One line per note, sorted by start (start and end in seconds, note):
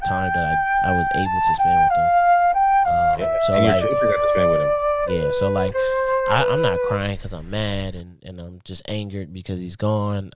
0.00 1.24 G5
1.24 1.56 A5
1.57 1.89 G5
1.89 2.53 F5
2.54 2.84 G5
2.84 3.16 F5
3.19 3.80 E5
3.80 5.07 D5
5.07 5.70 B4
5.73 6.37 C5
6.37 7.00 B4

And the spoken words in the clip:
time that i i was able to spend with them um yeah. so and like got to spend with him. yeah, so like, I, I'm not crying because I'm mad and, and I'm just angered because he's gone.